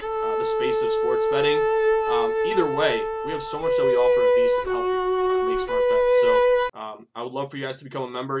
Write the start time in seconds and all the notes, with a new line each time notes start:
0.00 A4
3.62 B4
4.65 F#4
5.68 B4